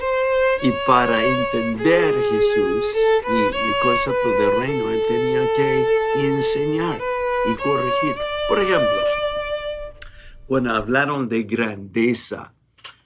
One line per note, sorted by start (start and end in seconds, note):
0.00 0.58 C5
0.58 1.74 C#5
1.78 2.93 G#4
2.93 3.22 A4
3.23 3.52 B4
3.52 4.07 C#5
4.07 4.65 B4
4.66 6.99 A4
6.99 7.57 B4
7.58 8.16 C#5
8.16 9.91 D5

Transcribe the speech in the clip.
y para entender Jesús y el concepto de reino, él tenía que enseñar y corregir. Por ejemplo, cuando hablaron de grandeza,